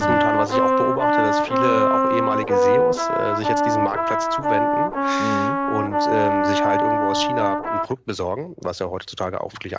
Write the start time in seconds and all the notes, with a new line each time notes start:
0.00 D4
0.50 C4
0.98 D4
1.48 C4
2.48 B3
2.96 E4
3.42 D4
3.95 E4
4.42 D4
4.94 C#4
5.90 D4
7.64 E4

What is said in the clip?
ist momentan, was ich auch beobachte, dass viele auch ehemalige SEOs äh, sich jetzt diesem Marktplatz zuwenden mhm. und ähm, sich halt irgendwo aus China ein Produkt besorgen, was ja heutzutage auch wirklich